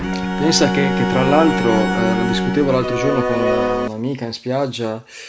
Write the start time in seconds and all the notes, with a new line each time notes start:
0.00 F#3 C#4 A#4 F#5
2.79 B3 F#4 D#5